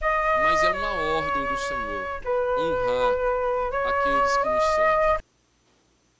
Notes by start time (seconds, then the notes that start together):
0.01 D#5
0.73 C#5
2.24 B4
3.71 C#5
4.43 D#5